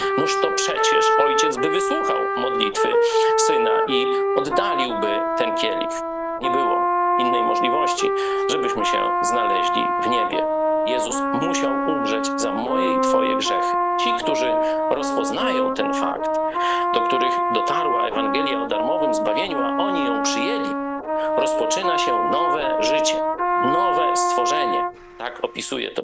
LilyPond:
\new Staff \with { instrumentName = "trombone" } { \time 4/4 \tempo 4 = 77 g'4 a'4 g'4. a'16 ais'16 | a'4 g'8. f'8 e'4.~ e'16~ | e'16 f'2 g'4 f'8.~ | f'4~ f'16 dis'4 cis'4.~ cis'16~ |
cis'16 c'4 f'4 dis'4 cis'8 c'16~ | c'16 cis'8 dis'8 f'2 cis'8. | dis'4 cis'2 dis'4 | f'4 dis'4 f'2 | }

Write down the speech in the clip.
noż to przecież ojciec by wysłuchał modlitwy syna i oddaliłby ten kielich. Nie było innej możliwości, żebyśmy się znaleźli w niebie. Jezus musiał umrzeć za moje i Twoje grzechy. Ci, którzy rozpoznają ten fakt, do których dotarła Ewangelia o darmowym zbawieniu, a oni ją przyjęli, rozpoczyna się nowe życie, nowe stworzenie tak opisuje to